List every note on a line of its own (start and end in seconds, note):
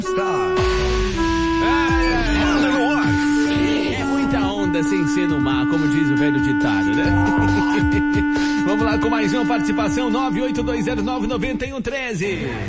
0.03 1.14 F#4
1.14 2.24 E4
2.24 3.93 D4
3.96 4.53 C#4
4.53 11.61 D4